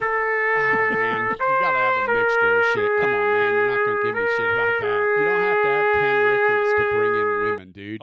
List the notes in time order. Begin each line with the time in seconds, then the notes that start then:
0.00 A4
1.39 C5
2.07 A#4
2.76 G#4
4.14 A#4
4.82 G#4